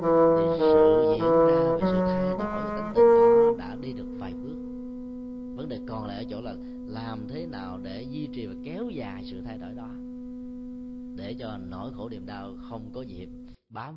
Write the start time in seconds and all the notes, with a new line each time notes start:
0.00 E3
0.57 D#3
1.18 E3
1.80 F#3
2.37 G#3
2.94 A#3
3.52 B3